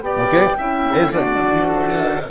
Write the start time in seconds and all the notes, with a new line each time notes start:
0.00 B3 G4 D5 G5
0.57 C#4 E4 E5
1.12 D4 F#4 D5 F#5
1.67 A4